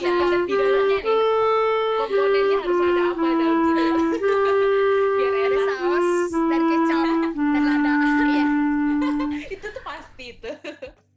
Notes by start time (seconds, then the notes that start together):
0.00 F4
0.47 G4
1.03 A4
2.09 G4
2.63 F4
3.14 E4
4.19 G4
5.78 F4
6.29 E4
7.33 D4